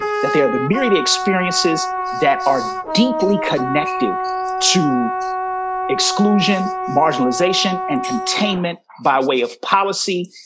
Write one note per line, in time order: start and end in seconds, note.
0.00 0.70 G#4
0.72 2.85 F#4
2.85 3.56 D#4
3.56 8.56 F#4